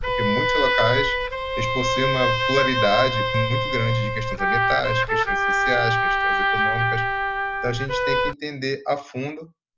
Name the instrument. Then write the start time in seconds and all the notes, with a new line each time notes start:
oboe
0.02 B4
1.30 C5
4.38 G4
4.83 C5
5.08 A4
5.25 G4
7.89 B4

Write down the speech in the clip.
Porque muitos locais eles possuem uma pluralidade muito grande de questões ambientais, questões sociais, questões econômicas. Então a gente tem que entender a fundo